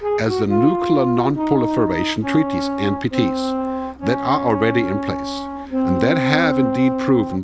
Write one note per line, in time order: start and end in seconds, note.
0.00 0.22 G#4
0.24 0.45 F#4
0.45 1.32 F4
1.32 2.17 D#4
2.17 3.04 C#4
3.07 3.94 C4
3.95 5.67 C#4
5.67 7.38 C4